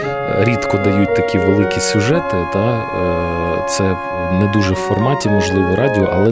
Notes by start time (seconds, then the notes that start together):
0.00 C#3 G#4 C#5 F5
0.54 C#4
0.80 B3
1.06 A#3 A#4
1.36 G#3
1.58 F#3 F#5
2.12 C#4 F4 G#5
4.71 F#3 F#4 A#5
4.99 F4
5.22 G#3 D#4 G#5
5.52 C#4
5.77 D#4 C5
6.02 F#5